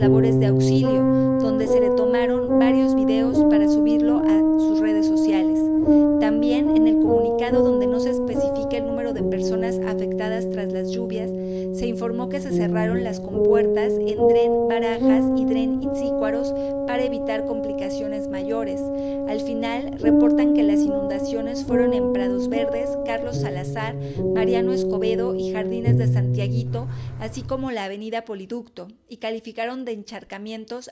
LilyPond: \new Staff \with { instrumentName = "tuba" } { \time 4/4 \tempo 4 = 72 c4 c'4 b4 c'4 | d'4 dis'2 d'4 | dis'8 ais8 b4 cis'4 fis4~ | fis2. f8 fis8 |
gis4 ais4 c'4 cis'4~ | cis'1 | d'4 cis'4 b4 cis'4 | cis4 fis2 b,4 | }